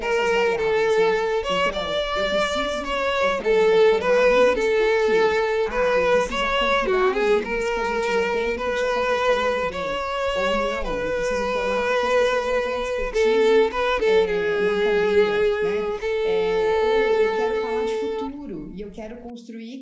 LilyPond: \new Staff \with { instrumentName = "violin" } { \time 4/4 \tempo 4 = 105 ais'4 a'4. cis''8 d''4~ | d''4 cis''4 a'4 b'4 | a'2 b'4 cis''4 | fis'8 gis'8 ais'2 b'4~ |
b'4 cis''2 b'4~ | b'2. a'4 | b'8 a'8 gis'2. | a'1 | }